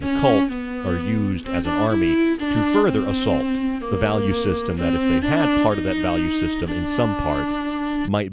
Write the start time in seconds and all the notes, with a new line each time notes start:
0.01 C#4
0.48 B3
1.44 C4
1.65 D4
1.90 E4
2.39 D4
2.85 C4
3.81 A#3
4.77 C4
5.21 D4
5.70 D#4
6.67 D4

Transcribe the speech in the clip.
the cult, are used as an army to further assault the value system that, if they had part of that value system in some part, might